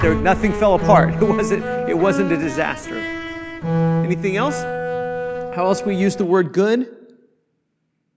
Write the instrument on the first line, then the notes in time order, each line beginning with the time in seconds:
double bass
0.00 A3
0.40 G#3
0.80 E3
1.22 A3
1.60 B3
2.02 C#4
2.44 D#4
2.83 E4
3.62 E3
4.44 B3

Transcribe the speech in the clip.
There, nothing fell apart. It wasn't, it wasn't a disaster. Anything else? How else we use the word good?